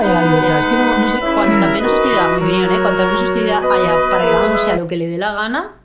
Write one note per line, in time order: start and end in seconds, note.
0.00 0.60 B3
0.00 1.20 D#4
0.00 1.50 B4
0.00 1.21 F#5
0.60 1.19 G#3
1.19 1.79 C#3
1.19 1.80 E4
1.19 1.79 E5
1.50 1.78 A#4
1.78 2.10 D#3
1.78 4.20 F#4
1.78 2.38 B4
1.78 2.39 D#5
2.10 2.39 E3
2.39 3.59 F#3
2.39 3.59 A#4
2.39 3.61 C#5
3.59 4.19 B3
3.59 4.78 B4
3.59 4.17 D#5
4.17 4.48 A#3
4.17 4.78 G#4
4.17 4.77 E5
4.48 4.78 G#3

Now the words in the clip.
hay a la libertad, es que no, no sé. Cuanta menos hostilidad, mi opinión, ¿eh? cuanta menos hostilidad haya para que cada uno sea lo que le dé la gana,